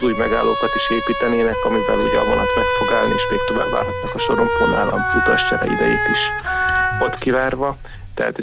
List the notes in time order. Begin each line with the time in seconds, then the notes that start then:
0.00 C#5
1.51 B4
4.17 A#4
4.95 F#4
5.66 G#4
6.44 F#4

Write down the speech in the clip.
új megállókat is építenének, amivel ugye a vonat meg fog állni, és még tovább várhatnak a sorompónál a utascsere idejét is ott kivárva. Tehát